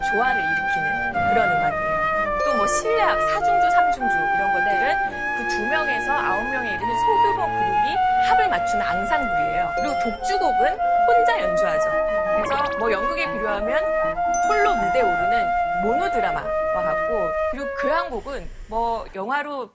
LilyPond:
\new Staff \with { instrumentName = "flute" } { \time 4/4 \tempo 4 = 106 g''2 f''4 dis''4 | d''4 dis''4 f''4 g''4~ | g''4 gis''2. | ais''4 gis''4 fis''4 f''4~ |
f''2 fis''4 f''4 | dis''2 cis''2 | dis''4 f''2.~ | f''4 dis''2 cis''4 | }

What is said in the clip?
조화를 일으키는 그런 음악이에요. 또뭐 실내악, 사중주, 삼중주 이런 것들은 그두 명에서 아홉 명에 이르는 소규모 그룹이 합을 맞추는 앙상블이에요. 그리고 독주곡은 혼자 연주하죠. 그래서 뭐 연극에 비교하면 홀로 무대 오르는 모노 드라마와 같고 그리고 그 교향곡은 뭐 영화로